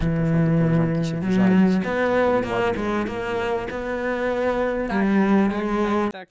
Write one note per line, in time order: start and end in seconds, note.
0.00 1.21 E3
1.21 1.83 F#3
1.83 2.43 B3
2.43 2.74 A#3
2.76 3.06 G#3
3.06 3.68 A#3
3.70 4.90 B3
4.90 5.50 G3
5.50 6.11 G#3